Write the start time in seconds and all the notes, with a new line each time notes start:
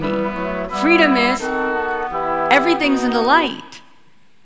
0.00 E3 G3 B3 E4
0.33 F#3 A3
0.68 G3 B3 E4 B4
1.38 D#3 C4 F#4 A4
1.73 B3
2.10 E3 E4 G4
2.79 B2 D#4 F#4